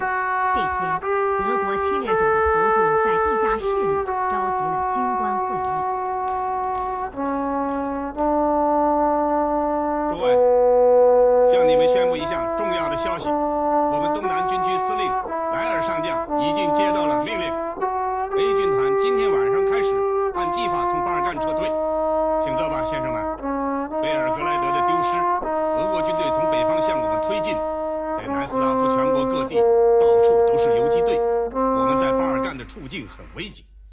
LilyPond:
\new Staff \with { instrumentName = "trombone" } { \time 4/4 \tempo 4 = 59 fis'4 g'4 a'4. g'8 | fis'2. cis'4 | d'2 b2 | e'4 d'4 fis'4 e'4 |
d'4 e'8 fis'8 g'2 | f'4 dis'2 cis'8 dis'8 | f'4 dis'2~ dis'8. cis'16 | c'4 ais2 c'4 | }